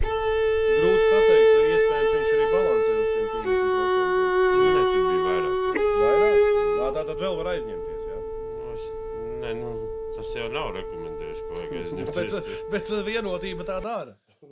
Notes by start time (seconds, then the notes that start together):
0.03 A4
3.44 F#4
5.76 G#4
6.91 A4